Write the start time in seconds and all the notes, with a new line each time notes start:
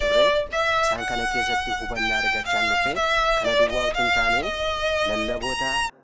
0.00 D5
0.52 E5
0.97 F#5
1.95 G5
2.45 F5
2.95 E5
3.44 D5
3.69 D#5
3.94 F5
4.42 D#5
5.41 A#5